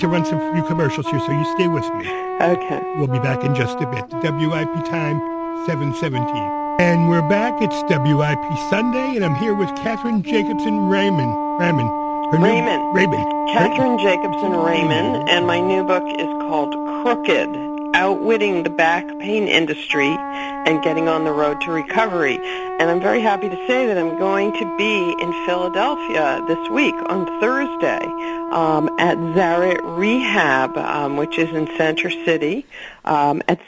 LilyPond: \new Staff \with { instrumentName = "saxophone" } { \time 4/4 \tempo 4 = 59 dis'4 e'4 fis'4 b4 | e'2 d'2~ | d'4 cis'4 d'2~ | d'1~ |
d'2.~ d'8 cis'8~ | cis'4. fis'2 e'8~ | e'1~ | e'1 | }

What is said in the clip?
to run some few commercials here, so you stay with me. Okay. We'll be back in just a bit. The WIP time, 717. And we're back. It's WIP Sunday, and I'm here with Cathryn Jakobson Ramin. Ramin. Her Ramin. New, Ramin. Cathryn Jakobson Ramin, and my new book is called Crooked, outwitting the back pain industry and getting on the road to recovery. And I'm very happy to say that I'm going to be in Philadelphia this week on Thursday um, at Zarett Rehab, um, which is in Center City, um, at